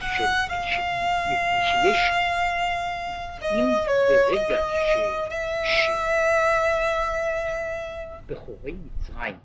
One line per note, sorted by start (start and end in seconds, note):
0.00 0.48 F#5
0.48 3.39 F5
3.41 3.87 D#5
3.87 4.33 C#5
4.33 5.29 D#5
5.29 8.20 E5